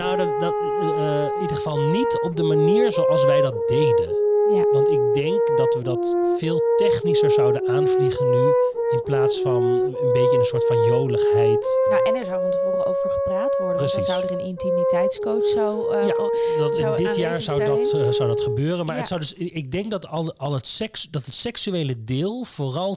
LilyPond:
\new Staff \with { instrumentName = "horn" } { \time 4/4 \tempo 4 = 103 gis'2. ais'4 | gis'4 c''4 ais'4 gis'4~ | gis'4 ais'4 f'4 ais'4 | gis'4 fis'4 b'4 ais'8 gis'8 |
fis'4 b'4 ais'4 gis'4 | c''4 cis''2.~ | cis''4 c''4 gis'4 ais'4~ | ais'2 gis'2 | }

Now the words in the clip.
Nou, dat, dat, eh, in ieder geval niet op de manier zoals wij dat deden. Ja. Want ik denk dat we dat veel technischer zouden aanvliegen nu. In plaats van een beetje in een soort van joligheid. Nou, en er zou van tevoren over gepraat worden. Want dan zou er een intimiteitscoach zou, eh, ja, dat, zou dit jaar zou zijn. dat, eh, zou dat gebeuren. Maar Ja. het zou dus, ik denk dat, al, al het, seks, dat het seksuele deel, vooral